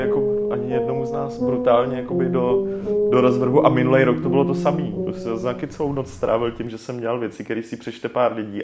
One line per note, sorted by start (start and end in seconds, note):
0.00 0.69 G#3
0.69 1.39 A#3
1.39 2.09 B3
2.09 2.44 F3
2.47 2.82 G3
2.84 3.51 G#3
3.51 4.21 D#3
4.22 4.92 F3
4.95 5.65 F#3